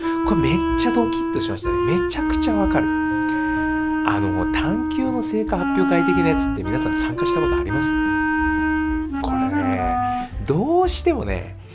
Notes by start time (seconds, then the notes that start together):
0.00 E4
1.61 F4
2.13 D#4
5.55 C#4
6.60 D#4
7.14 F4
7.66 D#4
9.09 C#4
9.25 C4
9.50 D4
9.61 C4
9.74 B3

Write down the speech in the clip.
これめっちゃドキッとしましたね。めちゃくちゃわかる。あの探究の成果発表会的なやつって皆さん参加したことあります？これねどうしてもね